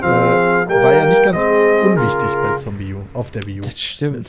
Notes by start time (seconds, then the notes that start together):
0.00 F3 C4 G#4 F5
0.67 G3 A#3 A#4 G5
1.32 G#3 C4 G#4 D#5
1.96 C#3 F4 A#4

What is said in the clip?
äh, war ja nicht ganz unwichtig bei Zombie U auf der Wii U. Das stimmt.